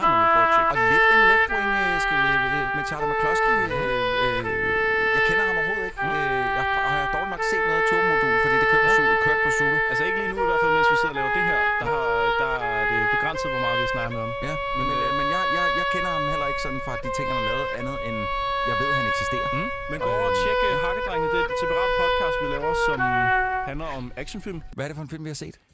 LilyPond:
\new Staff \with { instrumentName = "oboe" } { \time 4/4 \tempo 4 = 81 e'4 a'4 g'2 | a'4 b'4 a'2 | g'2 a'2~ | a'2 ais'4 gis'4 |
ais'4 gis'4 c''4 cis''4~ | cis''2. c''4 | cis''2. b'4~ | b'8 ais'8 b'4. ais'8 fis'4 | }